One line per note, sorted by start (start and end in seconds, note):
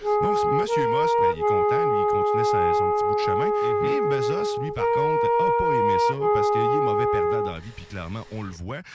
0.00 0.66 G#4
0.66 1.35 A#4
1.35 4.77 G#4
4.77 6.15 A#4
6.17 7.55 G#4